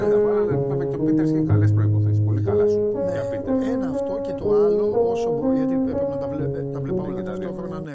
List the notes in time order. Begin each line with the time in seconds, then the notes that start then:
0.00 G#3
0.50 C#3
0.98 D#3
1.48 G#2
2.45 G#3
2.94 C#4
3.47 C4
3.91 C#4
4.43 G#3
4.93 A#3
5.41 C4
5.92 C#4
6.38 C#3
6.88 F#3